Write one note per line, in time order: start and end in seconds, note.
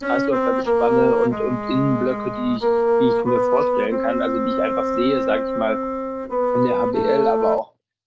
0.01 0.31 C#4
0.31 0.64 C4
0.65 1.29 A#3
1.30 2.60 G#3
2.60 3.24 A#3
3.24 3.89 B3
3.89 6.29 C4
6.29 6.92 B3
6.92 7.57 A3